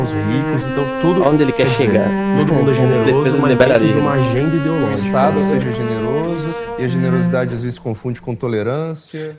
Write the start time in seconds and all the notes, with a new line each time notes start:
0.00 D#3
0.60 C4
1.24 A#3
1.85 G3
2.49 A3
3.12 A#3
3.74 C4
4.39 C#4
4.99 G3
5.63 A3
6.24 A#3
6.86 F3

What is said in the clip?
os ricos. Então, tudo. Onde ele quer, quer chegar. Dizer, todo mundo é generoso, mas dentro de uma agenda ideológica. Que o Estado né? seja generoso Isso. e a generosidade às vezes confunde com tolerância.